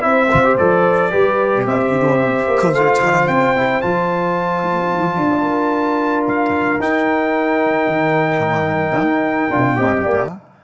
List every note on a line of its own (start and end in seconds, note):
0.00 0.58 C4
0.00 0.27 E4
0.00 1.11 C5
0.00 0.55 E5
0.30 0.44 F4
0.44 0.57 G4
0.57 1.13 F3
0.57 1.10 A4
0.57 1.65 D5
1.10 1.65 G3
1.10 2.72 G4
1.10 1.65 B4
1.65 2.46 C4
1.65 5.41 C5
1.65 2.74 E5
2.47 2.73 A#3
2.73 3.00 A3
2.73 3.55 F4
2.73 3.27 F5
3.01 3.27 F3
3.27 3.81 C4
3.27 3.81 G5
3.55 3.81 E4
3.81 5.16 F3
3.81 6.79 F4
3.81 6.24 A5
5.16 6.78 D4
5.41 9.73 A#4
6.28 6.81 F5
6.79 7.87 D#4
6.79 9.51 D#4
6.79 10.28 G5
7.87 8.93 D#3
8.93 9.47 D#4
9.49 9.76 D4
9.49 9.76 F4
9.76 10.05 C4
9.76 10.28 G4
9.76 10.03 D#5
10.03 10.28 A#3
10.03 10.28 D5